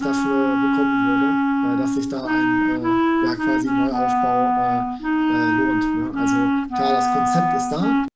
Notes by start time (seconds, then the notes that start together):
0.00 C#4
2.23 D#4
2.80 E4
3.35 D#4
3.62 C#4
3.89 B3
5.00 D#4
6.11 C#4
6.69 B3
7.78 C#4